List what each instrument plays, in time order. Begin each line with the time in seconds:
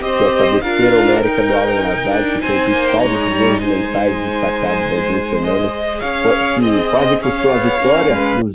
0.00 cello C4, viola G4, violin C5 D#5
0.60 cello D4, viola F4, violin A#4 F5
1.21 viola D#4, cello D#4, violin G5
2.10 cello D4
2.41 cello C4, violin C5 G#5
2.70 cello A#3
2.87 violin G5
2.99 cello G#3, violin C#5 A#5
3.30 cello G3
3.60 cello G#3, violin C5 G#5
5.42 viola G#4, violin D#5
6.00 cello C#4, violin C#5 F5
6.60 cello C4, violin D#5
7.20 cello C#4, violin C#5 F5
7.51 cello B3
7.80 cello A#3, viola C#4
8.07 cello G#3, violin B4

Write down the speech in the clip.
que essa besteira homérica do Alan Lazard, que foi o principal desses erros mentais destacados aí pelo Fernando, se quase custou a vitória dos